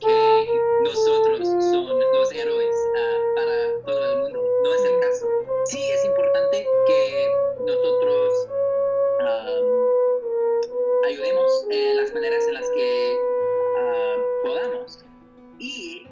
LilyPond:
\new Staff \with { instrumentName = "horn" } { \time 4/4 \tempo 4 = 129 a'4 ais'4 a'4 f'4 | c''4 ais'2.~ | ais'16 cis''4 b'2 ais'8 c''16~ | c''16 cis''2 c''4 cis''8.~ |
cis''16 b'2 cis''4.~ cis''16~ | cis''16 b'4.~ b'16 ais'4 b'4 | c''4 gis'4 ais'4 b'4~ | b'1 | }